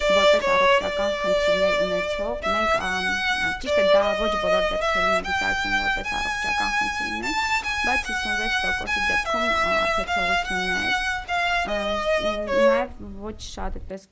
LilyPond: \new Staff \with { instrumentName = "violin" } { \time 4/4 \tempo 4 = 149 d''4 cis''4 d''2~ | d''2 e''4 fis''4~ | fis''4 d''4 dis''2 | e''4 g''2 gis''4~ |
gis''2 a''4 gis''4 | fis''2 gis''4 e''4~ | e''4 f''4 fis''2 | f''4 dis''2 cis''4 | }